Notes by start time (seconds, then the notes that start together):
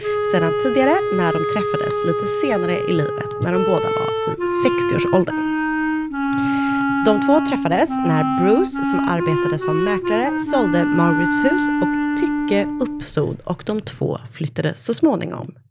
0.00 G#4
3.49 A4
4.37 F4
5.25 D#4
6.08 C#4
7.86 C4
8.70 C#4
9.15 F4
9.57 F#4
10.01 F4
10.22 D#4
10.44 D4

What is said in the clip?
sedan tidigare när de träffades lite senare i livet när de båda var i 60-årsåldern. De två träffades när Bruce, som arbetade som mäklare, sålde Margarets hus och tycke uppstod och de två flyttade så småningom